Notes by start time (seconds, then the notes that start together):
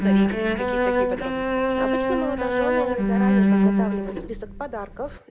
0.00 G3
0.31 A3
0.57 B3
1.20 C4
2.38 B3
2.97 G3